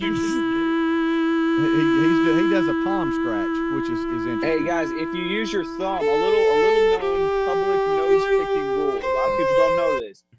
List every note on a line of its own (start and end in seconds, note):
0.00 5.99 E4
5.99 6.99 A4
7.00 9.00 G4
9.02 10.00 C5